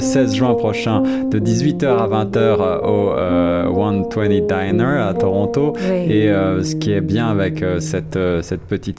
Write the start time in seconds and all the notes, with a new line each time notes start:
0.00 C4
0.45 A#3
0.92 C4
1.40 F3
1.85 G3
2.33 G#3
2.80 A#3
3.28 C4
3.72 A#3
4.18 G#3
4.68 F3
5.13 A#3
6.05 D#3